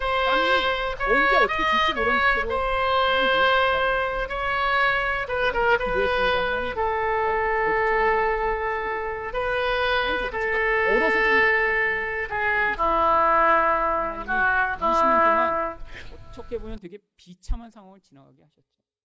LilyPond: \new Staff \with { instrumentName = "oboe" } { \time 4/4 \tempo 4 = 122 c''2 cis''4 dis''4 | cis''4 c''2.~ | c''8. cis''2 b'8 ais'8 b'16~ | b'4.~ b'16 a'2~ a'16~ |
a'2. b'4~ | b'4 a'2.~ | a'4 gis'4 e'2~ | e'4 fis'4 e'2 | }